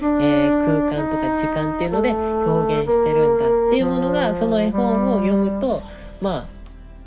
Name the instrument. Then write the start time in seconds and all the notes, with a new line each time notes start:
bassoon
0.00 D4
0.95 D#4
1.90 A3
2.85 A#3
3.78 F3
4.71 G3